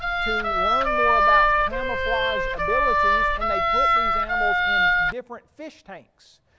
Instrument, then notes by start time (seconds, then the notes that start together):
oboe
0.00 F5
0.43 E5
0.85 D5
1.71 C5
2.58 D5
3.40 E5
4.28 F5